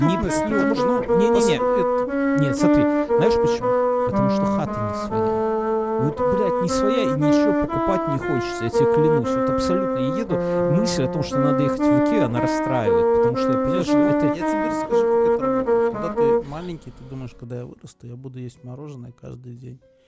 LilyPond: \new Staff \with { instrumentName = "bassoon" } { \time 4/4 \tempo 4 = 117 e'8 dis'8 cis'8 b8 ais4 b4 | cis'4 d'4 ais4 b4 | g4 gis4 a2 | b4 c'4 d'4 e'4 |
f'4 ais4 c'2 | f2 c'4 d'4 | dis'4 ais4 c'4 d'4 | dis'4 ais4 c'8 ais8 gis8 ais8 | }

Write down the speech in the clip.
Не, потому что, ну, не-не-не, пос- это- нет, смотри, знаешь почему? Потому что хата не своя. Вот, блядь, не своя и ничего покупать не хочется, я тебе клянусь. Вот абсолютно. Я еду, мысль о том, что надо ехать в Икею, она расстраивает, потому что я понимаю, Слушай, что ну, это... я тебе расскажу, как это работает. Когда ты маленький, ты думаешь, когда я вырасту, я буду есть мороженое каждый день.